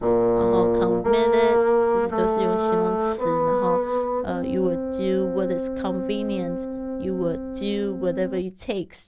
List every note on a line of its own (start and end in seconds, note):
0.00 1.03 A#2
1.03 2.09 A#3
2.10 3.15 A3
3.18 4.23 B3
4.23 8.42 C4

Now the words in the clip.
然后 committed，就是都是用形容词，然后。呃，you would do what is convenient. You would do whatever it takes.